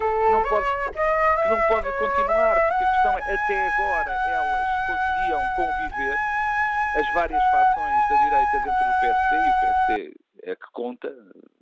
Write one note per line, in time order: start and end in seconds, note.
0.00 0.44 A4
0.44 0.89 C#5
0.95 1.36 D#5
1.36 1.82 E5
1.83 2.28 C#5
2.28 2.70 E5
2.70 3.15 F#5
3.19 4.06 G#5
4.06 5.88 F#5
5.91 7.27 G#5
7.30 7.73 F#5
7.73 8.64 G#5
8.64 9.96 F#5